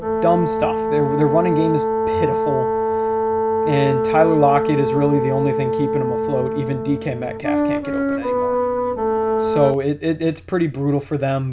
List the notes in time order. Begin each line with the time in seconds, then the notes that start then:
0.00 A3
7.42 D4
7.81 C#4
8.21 B3
8.95 A3